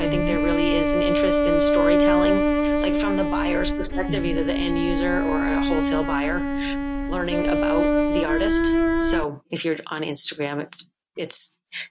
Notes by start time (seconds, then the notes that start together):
0.00 D4
3.91 C#4
7.29 D4
8.26 E4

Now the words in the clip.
I think mm-hmm. there really is an interest in storytelling, like from the buyer's perspective, mm-hmm. either the end user or a wholesale buyer, learning about the artist. So if you're on Instagram, it's, it's,